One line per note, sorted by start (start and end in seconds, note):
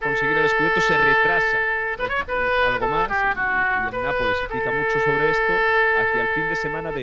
0.01 1.97 A4
1.98 2.08 B4
2.08 2.23 C#5
2.27 2.80 B4
2.80 3.08 A4
3.08 3.35 G4
3.35 3.91 F#4
3.92 4.48 B4
4.49 7.00 A4